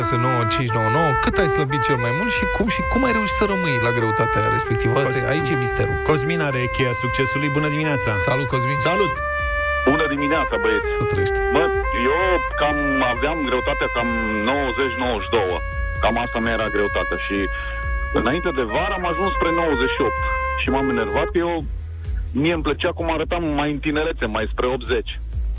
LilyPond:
\new Staff \with { instrumentName = "trumpet" } { \time 4/4 \tempo 4 = 90 e'4 a'4 g'8 a'8 b'4 | c''4~ c''16 b'8. a'4 g'4~ | g'4.~ g'16 c''2 b'16~ | b'8. c''4 d''4. c''8 ais'16~ |
ais'16 gis'8 g'4 c''4 d''4 c''16~ | c''2~ c''8. cis''4~ cis''16~ | cis''1 | dis''8 cis''8 c''8 ais'8 c''4 gis'4 | }